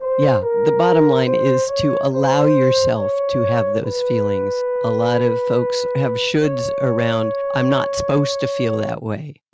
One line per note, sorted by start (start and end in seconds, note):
0.00 0.42 C5
0.42 1.24 A#4
1.24 1.67 C5
1.68 2.10 C#5
2.12 2.96 C5
2.96 3.82 C#5
3.83 6.40 B4
6.40 8.97 C#5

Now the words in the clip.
Yeah, the bottom line is to allow yourself to have those feelings. A lot of folks have shoulds around, I'm not supposed to feel that way.